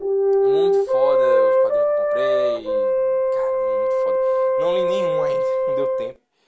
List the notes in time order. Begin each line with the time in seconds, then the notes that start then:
0.00 G4
0.87 C5
1.70 D5
2.64 C5